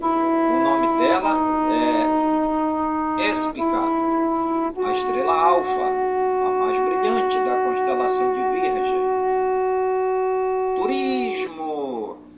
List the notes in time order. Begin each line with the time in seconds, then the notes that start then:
0.01 E4
1.18 D#4
3.53 E4
4.73 F#4